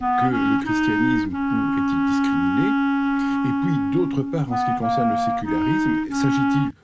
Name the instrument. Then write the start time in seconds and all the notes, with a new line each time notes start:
clarinet
0.01 B3
0.30 C#4
0.63 D#4
1.30 C#4
4.48 B3
4.80 A#3
5.42 D#4
6.07 C#4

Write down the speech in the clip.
que le christianisme ou est-il discriminé et puis, d'autre part, en ce qui concerne le sécularisme, s'agit-il